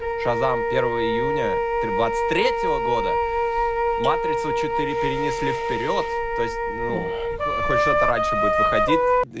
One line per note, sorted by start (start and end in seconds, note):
0.00 7.39 A#4
7.39 8.13 D5
8.14 8.87 D#5
8.87 9.24 B4